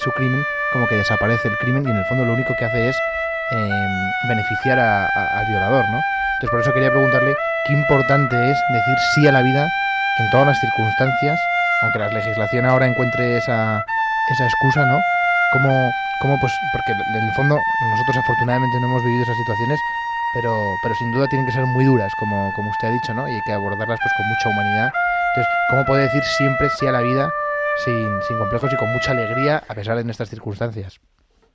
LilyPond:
\new Staff \with { instrumentName = "trumpet" } { \time 4/4 \tempo 4 = 65 d''2 e''2 | fis''4 g''2 d''4 | e''4 f''4 g''2 | f''4 e''2 a''4 |
f''4 g''2 a''4 | ais''2. a''4~ | a''2 g''4 f''4 | e''4 d''2 e''4 | }